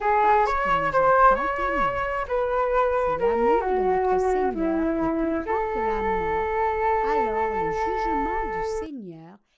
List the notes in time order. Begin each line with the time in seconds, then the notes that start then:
0.00 G#4
0.46 C#5
0.92 C5
1.35 C#5
2.27 B4
3.19 A#4
3.60 F#4
4.54 E4
5.45 A4